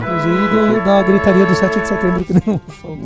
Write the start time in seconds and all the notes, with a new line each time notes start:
0.00 G#3 E4 B4 E5
0.73 A3 A4 C#5